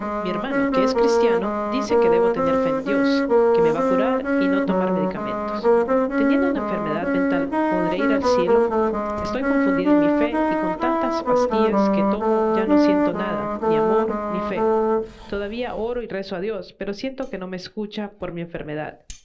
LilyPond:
\new Staff \with { instrumentName = "bassoon" } { \time 4/4 \tempo 4 = 128 gis4 cis'8 c'8 ais4 gis4 | ais4 c'4 cis'4 ais4 | c'4 cis'4 fis4 gis4 | ais8 c'8 cis'4 gis4 cis'4 |
dis'4 cis'8 b8 ais8 a8 gis4 | cis'4 d'4 dis'4 e'4 | b8 a8 g4 a4 d'4 | gis4 a4 gis4 a4 | }